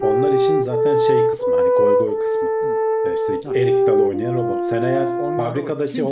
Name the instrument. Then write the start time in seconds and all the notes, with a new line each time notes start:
horn
0.00 G4
0.69 A4
1.39 B4
2.07 A4
3.46 G4
4.12 F4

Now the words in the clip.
onlar işin zaten şey kısmı hani goy goy kısmı. Hı. E İşte Ha. erik dalı oynayan robot. Sen eğer Oynayan fabrikadaki robot.